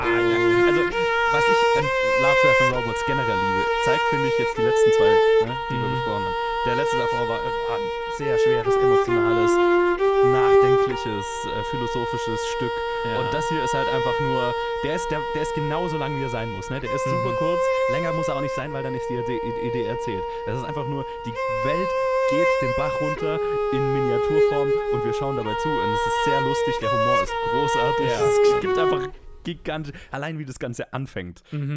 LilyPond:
\new Staff \with { instrumentName = "violin" } { \time 4/4 \tempo 4 = 66 f'4 ais'4 c''4 ais'4~ | ais'4 a'4 ais'2~ | ais'4 a'8 g'8 f'4 g'4 | ais'1~ |
ais'2~ ais'8 c''4.~ | c''8 ais'2. c''8~ | c''4. gis'2~ gis'8 | ais'4. cis''8 ais'4 gis'8 fis'8 | }